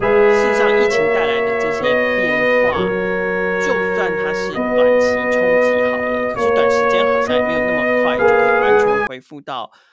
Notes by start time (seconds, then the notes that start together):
0.00 G#3 G#4 B4 E5
0.89 A#3 F#4 C#5
1.80 B3 D#5
2.29 B4
2.71 F#3 A#4 C#5
4.53 B3 B4 D#5
6.35 A#3 C#5
7.27 B3 B4 D#5
8.18 A#3 G#4 F5
8.61 G#3 F#5
8.86 G#5